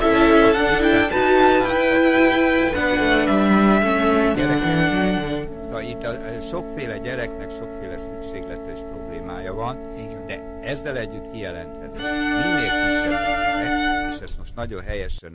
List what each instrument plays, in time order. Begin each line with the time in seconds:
0.00 cello C#4, viola E4, violin A4 E5
0.54 cello D4, viola D4, violin F#5
0.79 viola E4, violin G5
1.10 cello D#4, viola F#4, violin B4 A5
1.62 cello E4, viola E4, violin G5
2.74 cello B3, viola D4, violin F#5
3.00 cello A3
3.27 cello G3, violin E5
3.82 cello A3, viola C#4, violin A4
4.35 cello D3, viola D4, violin F#5
4.63 cello E3
4.91 cello F#3
5.17 cello D3
5.44 cello A3, viola C#4, violin E5
11.98 cello D4, viola D4, violin F#5
13.10 violin F5
13.63 violin F#5